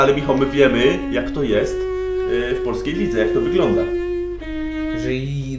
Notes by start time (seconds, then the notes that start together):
0.00 C#4
1.47 F#4
2.92 F4
4.40 D#4